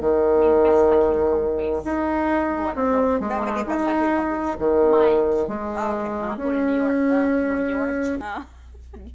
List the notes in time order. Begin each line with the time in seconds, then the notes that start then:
0.00 D#3
1.84 D#4
2.75 C4
3.20 G#3
3.66 D#4
4.59 D#3
5.48 G#3
6.36 C#4